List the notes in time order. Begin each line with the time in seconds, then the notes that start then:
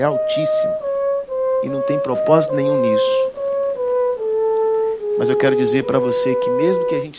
0.00 D#5
0.81 C#5
1.27 C5
1.66 C#5
2.09 D#5
2.48 C5
3.34 C#5
3.75 B4
4.16 A4
4.98 G#4
5.81 B4